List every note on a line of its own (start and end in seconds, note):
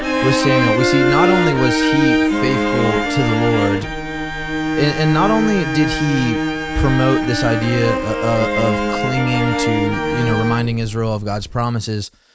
0.00 0.75 C4
0.00 0.76 D#4
0.00 1.16 C5
0.00 0.40 G#5
0.40 0.78 G5
0.75 1.51 D4
0.75 1.53 F4
0.75 1.54 F5
1.16 2.30 A#4
1.55 2.30 D#4
1.55 3.04 D#4
1.55 2.30 G5
2.30 3.04 G#3
2.30 3.07 C5
2.30 3.81 F5
3.04 3.80 A#3
3.04 3.80 D4
3.04 7.60 A#4
3.81 6.84 D#3
3.81 9.14 D#4
3.81 8.38 G5
6.86 7.24 D#4
7.25 7.63 D4
7.60 8.02 C4
7.60 9.12 C5
8.03 8.37 A#3
8.37 9.12 G#3
8.37 9.90 F5
9.12 9.86 A#3
9.12 9.91 D4
9.12 10.65 A#4
9.86 10.62 D#3
9.86 10.67 A#3
9.86 10.66 G5